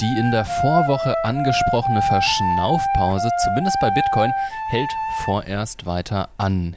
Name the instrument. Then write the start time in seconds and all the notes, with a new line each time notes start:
flute
0.00 G5
0.46 F5
0.87 E5
1.33 F5
1.80 G5
2.26 A5
2.67 G5
3.15 F5
3.60 G5
4.49 A5